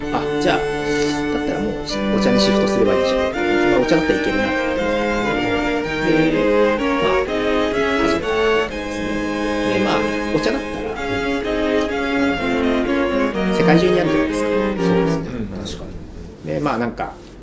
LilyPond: <<
  \new Staff \with { instrumentName = "violin" } { \time 4/4 \tempo 4 = 126 fis''1 | d''2 dis''4 f''4 | g''2 f''2~ | f''16 g''4 c''4 cis''4 dis''8.~ |
dis''16 e''4 fis''4 gis''4.~ gis''16~ | gis''2. f''4 | dis''4 f''4. dis''8 cis''4 | dis''4. cis''8 c''4 ais'4 | }
  \new Staff \with { instrumentName = "violin" } { \time 4/4 a'1 | b'2 c''4 ais'4~ | ais'4 c''2 b'16 ais'8.~ | ais'4~ ais'16 gis'4 ais'4 gis'8.~ |
gis'4~ gis'16 cis''4 c''4.~ c''16~ | c''2. gis'4~ | gis'2 f'2 | ais'4 gis'8 g'8 gis'4 g'4 | }
  \new Staff \with { instrumentName = "viola" } { \time 4/4 d'1~ | d'4 g'2 f'4 | dis'2. d'4~ | d'16 dis'2 cis'8 fis'8 dis'8.~ |
dis'16 cis'8 e'8 a'4 dis'4.~ dis'16~ | dis'2. cis'4 | dis'4 cis'4 c'4 cis'8 c'8 | ais4 dis'2 cis'4 | }
  \new Staff \with { instrumentName = "cello" } { \time 4/4 d1 | g2 c'4 d'4 | dis'8 d'8 c'8 ais8 gis4~ gis16 ais8.~ | ais16 dis4 gis4 ais4 c'8.~ |
c'16 cis'4 a4 gis4.~ gis16~ | gis2. cis'4 | c'4 cis'4 a4 ais8 gis8 | fis8 f8 dis4 gis8 g8 f8 e8 | }
>>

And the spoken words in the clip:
あじゃあだったらもうしお茶にシフトすればいいじゃんっていう話、まあ、お茶だったらいけるなって思ったんで。なるほど。でまあ始めたっていう感じですね。でまあお茶だったら、うん。あの世界中にあるじゃないですか。そうですね、うん。確かに、でまあなんか